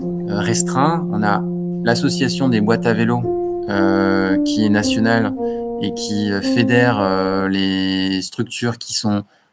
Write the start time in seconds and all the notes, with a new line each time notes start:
0.00 F3
3.23 F4
3.74 E4
4.26 D4
4.82 C4
5.36 A#3
6.41 C4
6.96 C#4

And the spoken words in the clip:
euh, restreint. On a l'association des boîtes à vélo euh, qui est nationale et qui euh, fédère les structures qui sont